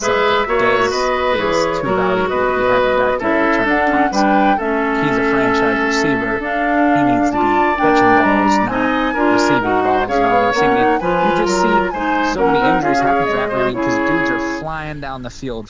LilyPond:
<<
  \new Staff \with { instrumentName = "flute" } { \time 4/4 \tempo 4 = 131 e''2 dis''4 cis''4~ | cis''4 dis''2 e''4 | fis''4 g''4 e''2~ | e''2 f''2 |
a''4 g''4 ais''4 gis''4~ | gis''4 fis''4 f''4 fis''4 | gis''4 ais''4 gis''4 fis''4 | f''4 dis''4 cis''2 | }
  \new Staff \with { instrumentName = "oboe" } { \time 4/4 b'4 cis''4 b'2 | ais'4 b'2 a'4~ | a'4 b'4 a'2~ | a'1 |
d''2. dis''4 | ais'4. c''8 cis''2 | b'4 ais'4 c''4 ais'4 | gis'8 cis''4 c''8 gis'2 | }
  \new Staff \with { instrumentName = "clarinet" } { \time 4/4 gis'4 fis'2 gis'4 | fis'2. e'4 | d'8 cis'8 d'4 cis'2~ | cis'2 d'2 |
f'4 d'2 dis'4 | f'4 fis'4 gis'4 cis'8 dis'8 | f'2 dis'4 cis'8 dis'8 | f'16 fis'16 gis'4 fis'8 e'2 | }
  \new Staff \with { instrumentName = "bassoon" } { \time 4/4 gis4 ais4 b4 e4 | fis4 b2 cis'4 | d'4 g4 a2~ | a2 d'2~ |
d'4 ais4 g4 c'4 | d'4 dis'4 cis'8 b8 ais4 | f4 fis4 gis4 ais8 c'8 | cis'4 gis4 cis2 | }
>>